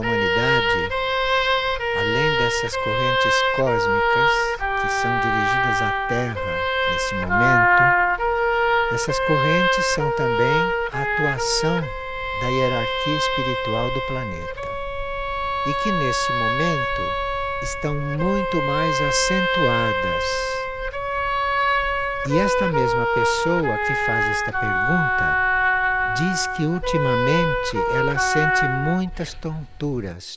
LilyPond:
\new Staff \with { instrumentName = "oboe" } { \time 4/4 \tempo 4 = 66 ais'4 c''4 ais'4 c''4 | ais'4 g'2 c''4 | f'4 ais'4 c''4 ais'4 | gis'8 ais'8 c''2. |
cis''1 | c''2. cis''4~ | cis''8 b'8 ais'4 gis'4 fis'4~ | fis'4. b'4 ais'8 fis'4 | }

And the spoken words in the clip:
humanidade, além dessas correntes cósmicas que são dirigidas à Terra nesse momento, essas correntes são também a atuação da hierarquia espiritual do planeta. E que nesse momento estão muito mais acentuadas. E esta mesma pessoa que faz esta pergunta diz que ultimamente ela sente muitas tonturas